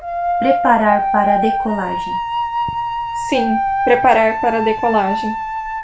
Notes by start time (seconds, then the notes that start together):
0.00 F5
0.84 G5
1.67 A#5
3.33 G5
4.16 A5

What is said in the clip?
Preparar para a decolagem. Sim, preparar para a decolagem.